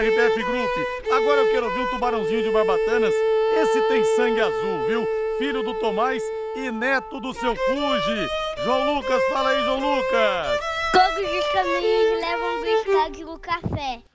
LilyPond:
\new Staff \with { instrumentName = "violin" } { \time 4/4 \tempo 4 = 147 a'4 b'4. a'4. | b'4 a'2.~ | a'1~ | a'1~ |
a'2 ais'8 c''8 d''4 | dis''4 d''4 c''4 d''4 | c''4. d''8 e''4. d''8~ | d''8 cis''8 a'4 ais'4 a'8 g'8 | }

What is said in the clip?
RPF Group. Agora eu quero ouvir um tubarãozinho de Barbatanas. Esse tem sangue azul, viu? Filho do Tomás e neto do seu Fuji. João Lucas, fala aí, João Lucas. Todos os caminhos levam do estádio do café.